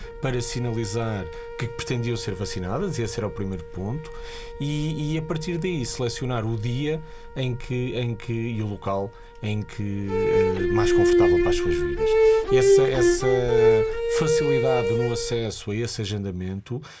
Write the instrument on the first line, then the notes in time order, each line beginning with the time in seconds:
viola
0.03 A#4
10.08 A4
10.57 F4
11.97 A4
12.46 G4
12.95 F4
13.19 G4
13.47 A4
13.92 A#4